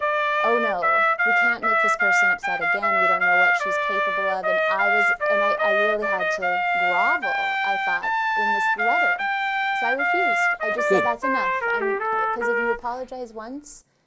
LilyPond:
\new Staff \with { instrumentName = "trumpet" } { \time 4/4 \tempo 4 = 150 d''2 e''4 f''4 | e''4 f''4 g''8 f''8 e''4 | f''4 d''2 dis''4 | f''4 d''4 dis''4 d''8 dis''8 |
f''2 g''2 | a''2 f''4 g''4~ | g''4 f''4. dis''8 d''4 | c''4 ais'8 g'8 a'4 ais'4 | }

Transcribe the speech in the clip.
oh no, we can't make this person upset again. We don't know what she's capable of. And I was, and I, I really had to grovel. I thought in this letter, so I refused. I just Good. said that's enough. I'm because if you apologize once,